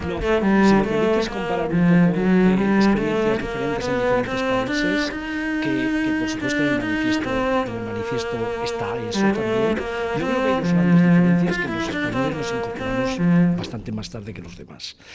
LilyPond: \new Staff \with { instrumentName = "cello" } { \time 4/4 \tempo 4 = 141 ais8 a8 g4 a4 ais4 | f4 fis4 g4 a4 | ais4 b4 c'4 d'4 | dis'2. d'4 |
dis'4 c'4 ais2~ | ais4. g8 a4 ais4 | c'4 f2 f'8 e'8 | d'8 c'8 ais4 c'4 f4 | }